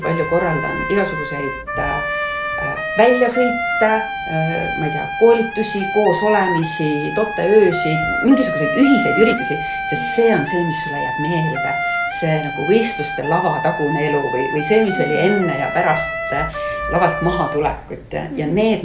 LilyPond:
\new Staff \with { instrumentName = "trumpet" } { \time 4/4 \tempo 4 = 109 c''2. d''4~ | d''4 dis''4 f''4 g''4~ | g''2 gis''8 g''8 ais''4 | gis''2 f''4 dis''4 |
f''4 g''2 a''4~ | a''4 f''4 g''2 | a''2~ a''8 g''8 fis''4 | e''2 d''2 | }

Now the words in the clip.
palju korraldan igasuguseid äh, väljasõite, ma ei tea, koolitusi, koosolemisi, toteöösid, mingisuguseid ühiseid üritusi, sest see on see, mis sulle jääb meelde. see nagu võistluste lavatagune elu või, või see, mis oli enne ja pärast lavalt mahatulekut ja, ja need